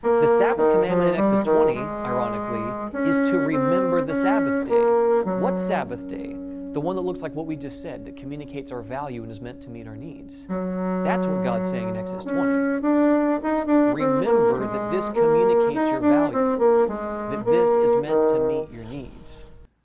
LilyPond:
\new Staff \with { instrumentName = "bassoon" } { \time 4/4 \tempo 4 = 103 ais4 dis8 f8 g8 dis8 gis4~ | gis4 cis'4 c'4 cis'4 | ais4 fis4 cis'2~ | cis'1~ |
cis'2 fis2~ | fis4 cis'4 d'4 dis'8 d'8 | c'8 ais8 gis4 ais4 dis'8 d'8 | c'8 ais8 gis4 ais4 dis4 | }